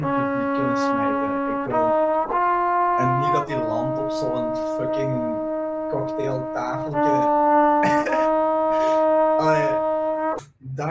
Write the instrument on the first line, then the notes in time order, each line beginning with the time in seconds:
trombone
0.02 C#4
1.70 D#4
2.32 F4
3.47 D#4
6.92 D4
8.06 D#4